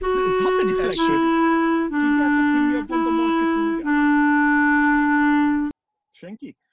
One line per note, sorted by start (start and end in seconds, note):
0.01 0.95 F#4
0.95 1.89 E4
1.89 2.84 D4
2.89 3.82 E4
3.82 5.71 D4